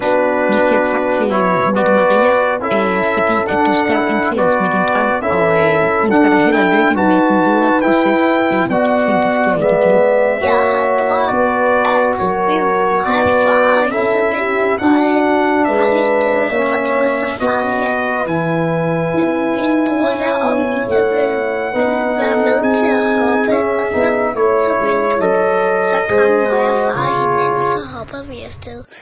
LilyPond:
<<
  \new Staff \with { instrumentName = "trumpet" } { \time 4/4 \tempo 4 = 69 b'4. cis''8 d''4 e''4 | fis''4 d''4 e''4 fis''8 g''8 | a''4 g''4 fis''4 e''4~ | e''4 d''4 cis''4 d''4 |
e''4 fis''4 e''2 | dis''4 gis''2. | fis''2 gis''4 e''4 | cis''4 dis''2 cis''4 | }
  \new Staff \with { instrumentName = "horn" } { \time 4/4 fis'2 b'4 a'4~ | a'4 b'4 a'2 | b'2 d''2 | cis''4 b'4 ais'4 b'4 |
a'8 g'8 fis'4 b'4 cis''4 | b'2. cis''4~ | cis''4 b'8 a'8 gis'2 | cis''2 c''4 gis'4 | }
  \new Staff \with { instrumentName = "trombone" } { \time 4/4 d'4. e'8 fis'4 e'4 | d'8 e'8 fis'4 e'4 d'8 e'8 | fis'4 e'4 fis'4 b4 | fis'1 |
e'4 d'2 cis'4 | fis'4 e'2.~ | e'4 dis'2 cis'8 dis'8 | e'4 a'4 gis'8 fis'8 f'4 | }
  \new Staff \with { instrumentName = "tuba" } { \time 4/4 b2. cis'4 | d'4 b4 cis'4 d'4 | dis'4 e'4 b4 gis4 | ais4 b4 fis4 b4 |
cis'4 d'4 gis4 ais4 | b4 e4 e'8 dis'8 cis'8 b8 | a4 b4 c'4 cis'8 b8 | a8 gis8 fis4 gis4 cis4 | }
>>